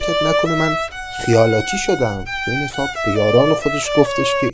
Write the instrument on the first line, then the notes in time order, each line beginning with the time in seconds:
violin
0.00 D5
0.45 E5
0.91 F#5
2.25 G5
2.73 F#5
2.95 E5
3.15 D5
3.61 E5
3.85 D5
4.05 C#5